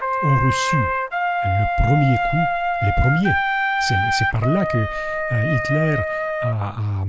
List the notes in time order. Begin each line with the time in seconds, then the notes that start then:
0.00 C5
1.11 F5
3.24 G5
4.41 D#5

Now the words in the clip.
ont reçu le premier coup, les premiers. C'est par là que euh, Hitler a,